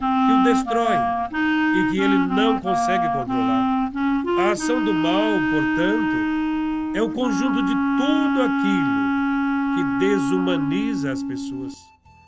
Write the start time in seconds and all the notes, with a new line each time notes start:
0.00 C4
0.64 A#3
1.30 D#4
1.96 C#4
2.27 C4
2.63 A#3
3.25 C4
3.91 C#4
4.24 F4
4.57 D#4
7.17 C#4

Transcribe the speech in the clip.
que o destroem e que ele não consegue controlar. A ação do mal, portanto, é o conjunto de tudo aquilo que desumaniza as pessoas.